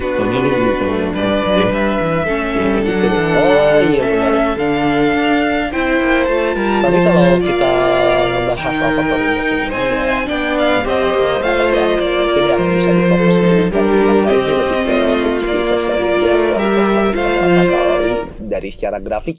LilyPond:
<<
  \new Staff \with { instrumentName = "violin" } { \time 4/4 \tempo 4 = 105 b'2 d''4 e''4~ | e''4 fis''2 e''4 | f''2 g''4 a''4~ | a''4 f''2 g''4~ |
g''4 gis''4 g''8 f''8 dis''4 | f''8 dis''8 d''4 c''2 | ais'4 dis''2 d''4~ | d''4 e''4 f''4 d''4 | }
  \new Staff \with { instrumentName = "violin" } { \time 4/4 fis'2 b'2 | a'1~ | a'2 c''4. ais'8 | c''4 d''2 ais'4~ |
ais'4 c''4 d''4 c''4~ | c''4. ais'4. a'4 | g'2 f'2 | ais'2 c''4. ais'8 | }
  \new Staff \with { instrumentName = "viola" } { \time 4/4 d'1 | cis'4 d'2 cis'4 | d'2 e'4 f'4~ | f'2. dis'4~ |
dis'2 d'4 g'4 | f'2.~ f'8 dis'8 | d'4 c'2 ais4 | f'4 g'4 f'2 | }
  \new Staff \with { instrumentName = "cello" } { \time 4/4 b4. a8 g8 fis8 g8 e8 | a8 g8 fis8 e8 d4 a4 | d4 d'4 c'8 ais8 a8 g8 | f4 ais2 dis4 |
dis'4 c'4 b4 c'8 ais8 | a4 ais4 f2 | g4 c'4 a4 ais4~ | ais8 a8 g4 a8 f8 ais4 | }
>>